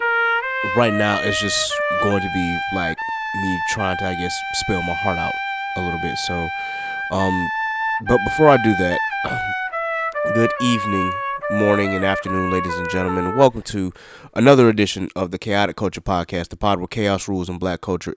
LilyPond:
\new Staff \with { instrumentName = "trumpet" } { \time 4/4 \tempo 4 = 142 ais'4 c''4 dis''2 | d''4 g''2 a''4~ | a''4 g''2.~ | g''1~ |
g''4 a''2 g''4~ | g''4 a''8 g''8 fis''4 e''4 | d''4 cis''2 d''4 | e''8 d''8 cis''4 b'4 a'4 | }